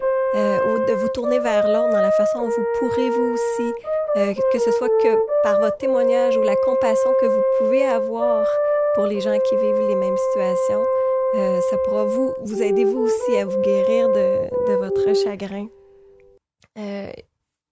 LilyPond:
\new Staff \with { instrumentName = "horn" } { \time 4/4 \tempo 4 = 125 c''2~ c''8 d''8 dis''4~ | dis''4 ais'2. | dis''8 d''8 c''8 ais'8 a'4 d''4 | c''1~ |
c''4 d''2 c''4~ | c''1~ | c''2 g'4 a'8 b'8 | c''2~ c''16 b'8. g'4 | }